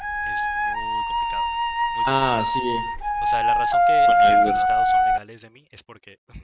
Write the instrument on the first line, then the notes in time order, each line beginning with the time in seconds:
flute
0.00 G#5
0.74 A#5
3.00 G#5
3.72 F5
4.44 F#5